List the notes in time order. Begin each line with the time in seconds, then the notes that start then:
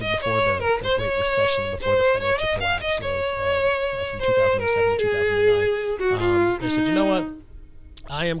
0.00 D#5
0.21 C#5
0.59 A#4
0.83 C5
0.98 C#5
1.81 C5
2.20 C#5
2.38 D#5
2.60 F5
2.80 D#5
3.01 C#5
4.19 C5
4.59 A#4
4.98 G#4
5.98 F#4
6.19 F4
6.60 D#4